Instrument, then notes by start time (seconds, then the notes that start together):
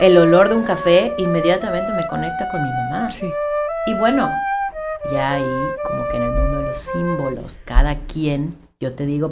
flute
0.00 D5
0.52 C#5
1.06 D5
1.59 E5
2.09 F#5
3.19 D5
3.68 E5
4.19 G5
4.72 D#5
5.00 D5
5.28 C5
5.77 D5
6.85 C5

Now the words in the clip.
El olor de un café inmediatamente me conecta con mi mamá. Sí. Y bueno, ya ahí, como que en el mundo de los símbolos, cada quien, yo te digo,